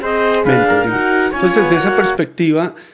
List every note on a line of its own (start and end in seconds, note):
0.00 0.44 C4
0.00 0.88 G#4
0.00 0.44 C5
0.00 0.44 D#5
0.44 0.86 D4
0.44 0.66 B4
0.44 0.87 F5
0.67 1.30 A#4
0.86 1.30 D#4
0.86 1.34 F#4
0.86 1.32 F#5
1.30 1.55 C#4
1.30 1.76 F4
1.30 2.17 C#5
1.30 1.74 G#5
1.55 1.74 B3
1.74 2.17 A#3
1.74 2.17 F#4
1.74 2.17 F#5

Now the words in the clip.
mentoría. Entonces, desde esa perspectiva,